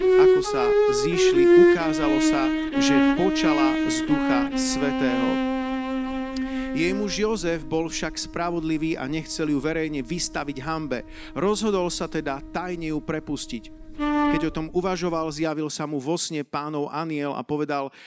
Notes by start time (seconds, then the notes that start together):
0.00 F#4
0.44 G#4
1.12 F#4
1.33 F4
1.79 D#4
2.73 C#4
3.16 D#4
4.08 C#4
4.51 C4
7.22 D#4
13.98 D4